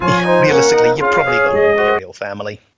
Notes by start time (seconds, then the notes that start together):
0.00 F3 F4 C#5 G#5
0.24 D#4 C5
0.45 A#3 C#4 A#4 F#5
0.72 D#4
0.97 C#4 F4 G#4 F5
1.24 G#4 C#5
1.51 G#3 D#5
1.76 F#4 C5